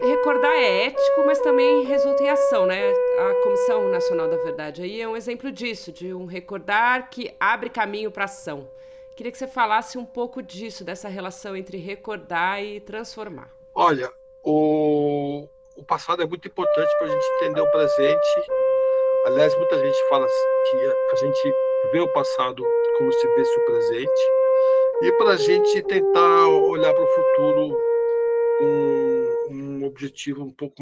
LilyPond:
\new Staff \with { instrumentName = "horn" } { \time 4/4 \tempo 4 = 65 b'4 cis''8 b'8 cis''4 b'4~ | b'4 c''2.~ | c''1~ | c''1~ |
c''2 d''8 c''8 d''4 | c''1~ | c''8 ais'4. c''4 ais'8 gis'8 | g'4 c''4 ais'2 | }